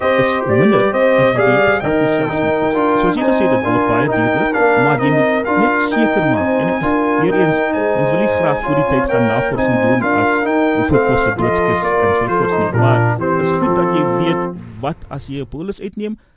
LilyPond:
<<
  \new Staff \with { instrumentName = "trumpet" } { \time 4/4 \tempo 4 = 132 dis''4 d''4 dis''4 f''4 | g''2. gis''4~ | gis''4 g''4 f''4 dis''4 | f''4 g''4 gis''2 |
g''4 gis''2. | g''4 gis''4 f''4 g''4 | f''4 dis''4 d''4 c''4 | ais'4 c''4 a'2 | }
  \new Staff \with { instrumentName = "horn" } { \time 4/4 c''4. b'8 c''4 d''4 | dis''4 ais'2 c''4 | ais'1~ | ais'2 c''4 ais'4~ |
ais'4 c''2 cis''4~ | cis''4 c''4 ais'2 | c''4 a'4 ais'4 a'4 | f'4 g'4 f'2 | }
  \new Staff \with { instrumentName = "trombone" } { \time 4/4 g'2. gis'4 | ais'4 dis'4 f'4 dis'4 | f'4 dis'4 d'4 dis'4 | f'4 dis'2 f'4 |
dis'2. f'4 | ais'4 dis'4 f'4 dis'4 | c'4 f'2~ f'8 dis'8 | d'4 c'2. | }
  \new Staff \with { instrumentName = "tuba" } { \time 4/4 c'4 g4 c'4 g4 | dis4 dis'4 d'4 c'4 | d'4 dis'4 ais4 c'4 | d'4 dis'4 c'4 d'4 |
dis'4 gis2 cis'8 c'8 | ais4 c'4 d'4 dis'4 | a4 f4 ais4 f4 | ais,4 e4 f2 | }
>>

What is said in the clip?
is minder as wat die begrafnis self gaan kos. Soos jy gesê dit word baie duurder, maar jy moet net seker maak en weer eens mens wil nie graag voor die tyd gaan navorsing doen as hoeveel kos 'n doodskis en so voorts nie, maar is goed dat jy weet wat as jy 'n polis uitneem,